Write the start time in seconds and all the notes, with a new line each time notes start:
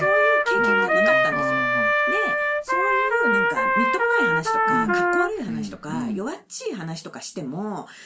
0.00 D5
0.45 A#4
0.87 D#5
1.31 D5
2.67 C5
3.10 A#4
3.55 C5
3.98 A#4
4.45 A4
4.88 F4